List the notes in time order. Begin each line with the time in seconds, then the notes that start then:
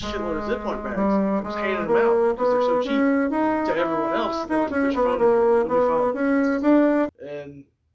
0.02 G#3
0.95 G3
1.43 G#3
1.86 A#3
2.37 B3
2.84 C#4
3.30 D#4
3.76 E4
4.48 D#4
4.70 C#4
4.94 B3
5.17 A#3
5.68 B3
6.13 C#4
6.61 D4